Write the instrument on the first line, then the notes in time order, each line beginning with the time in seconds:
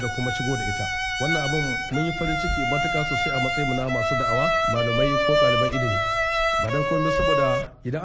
violin
0.00 F#5
1.93 F5
3.88 E5
4.75 D5
5.72 E5
6.68 C#5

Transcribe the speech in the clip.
da kuma shigo da ita. Wannan abin mun yi farin ciki matuka sosai a matsayin na masu da'awa malamai ko ɗaliban ilimi. Ba dan komai saboda idan